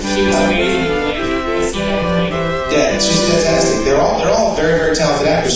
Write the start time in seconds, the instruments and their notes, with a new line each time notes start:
0.00 cello G3, viola D4, violin B4 G5
0.56 cello A3, viola C4, violin A4 F5
0.86 cello B3, viola D4
1.14 cello C4, viola E4, violin G4 E5
1.44 viola F4, violin A4
1.72 cello G3, viola G4, violin B4 D5
2.00 cello F3
2.29 cello E3, violin C5 E5
2.59 cello C3
2.87 cello G3, viola F4, violin B4 D5
3.01 viola E4
3.18 viola F4
3.43 cello C3, viola E4, violin G4 C5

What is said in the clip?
She was Um, amazing in Glee. I've seen her in Glee. yeah, she's fantastic. They're all they're all very very talented actors.